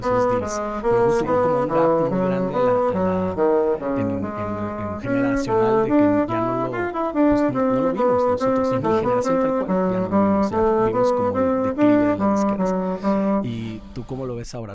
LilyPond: \new Staff \with { instrumentName = "bassoon" } { \time 4/4 \tempo 4 = 143 b4 gis4 ais4 b4 | e4 fis4 b4 fis4 | dis4 cis4 gis2 | cis'4 a4 d'4 e'4 |
f'8 e'8 d'4 c'4 b4 | c'4 a8 b8 c'4 fis4 | g4 a4 b4 c'4 | d'4 g4 fis4 g4 | }